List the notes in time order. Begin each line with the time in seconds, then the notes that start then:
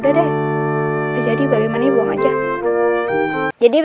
0.00 D3 A3 F#4 D5
1.70 G3 A#3 G4
2.16 A3 C4 C5
2.41 F4
2.60 A#3 D5
3.07 D#3 G4 G5
3.32 C4 A4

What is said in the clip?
udah deh. Jadi bagaimana buang aja. Jadi